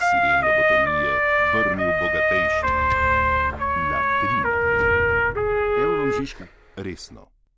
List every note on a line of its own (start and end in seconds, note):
0.00 0.42 F5
0.42 0.85 D#5
0.85 1.75 D5
1.77 2.62 D#5
2.62 3.52 C5
3.59 4.44 C#5
4.44 5.33 A#4
5.35 6.25 G#4